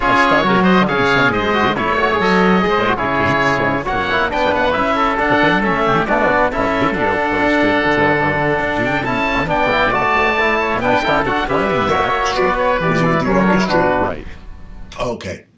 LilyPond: <<
  \new Staff \with { instrumentName = "oboe" } { \time 4/4 \tempo 4 = 136 cis''4. dis''8 f''4 dis''4 | cis''4 dis''4.~ dis''16 cis''4~ cis''16~ | cis''8. fis''4 g''8 fis''8 e''4 fis''16~ | fis''8. e''4 d''4 e''4 fis''16~ |
fis''1 | g''8 a''4 g''4 a''4.~ | a''8 g''4 fis''8 e''2 | d''8 cis''8 d''4 cis''4 b'4 | }
  \new Staff \with { instrumentName = "oboe" } { \time 4/4 gis'4 ais'8 c''8 cis''4 c''4 | cis''2 c''8. gis'4~ gis'16~ | gis'8. cis''4 b'4. a'8.~ | a'4~ a'16 g'8 fis'4 a'4~ a'16~ |
a'1~ | a'4. d''2~ d''8 | cis''8 b'8 a'4 b'4 cis''4 | b'2 ais'4 fis'4 | }
  \new Staff \with { instrumentName = "trombone" } { \time 4/4 f'4 fis'4 gis'4. fis'8 | e'8 fis'16 gis'16 a'4 gis'8 fis'16 e'4~ e'16~ | e'8. fis'8 e'8 d'4 e'4 d'16~ | d'8. cis'4 d'4 e'4 d'16~ |
d'1~ | d'8 e'4 d'8 e'8 fis'4 e'8~ | e'8 d'8 e'8 fis'8 g'4 fis'4~ | fis'4 g'8 e'8 cis'8 d'16 e'16 d'4 | }
  \new Staff \with { instrumentName = "cello" } { \time 4/4 cis'4 fis4 cis4 gis4 | a4 fis4 gis8. cis4~ cis16~ | cis8. ais4 b4 cis'4 d'16~ | d'8. a4 b4 cis'4 d'16~ |
d'4.~ d'16 d4.~ d16 d'8~ | d'8 cis'4 b4 a4.~ | a8 b8 cis'8 d'8 cis'8 b8 ais4 | b4 e4 fis4 b,4 | }
>>